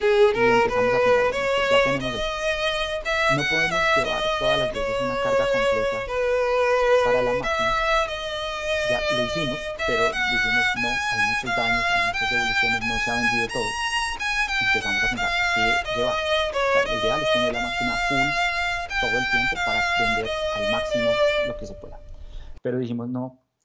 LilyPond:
\new Staff \with { instrumentName = "violin" } { \time 4/4 \tempo 4 = 89 gis'8 ais'8 b'4 cis''4 dis''4~ | dis''8 e''8 fis''8 e''8 dis''4 cis''4~ | cis''4 b'2 e''4 | dis''2~ dis''8 e''8 fis''4 |
gis''4 f''4 g''4 gis''4 | ais''4 gis''8 g''8 fis''8 f''4 dis''8~ | dis''8 cis''8 dis''4 f''2 | g''4 f''4 dis''4 d''4 | }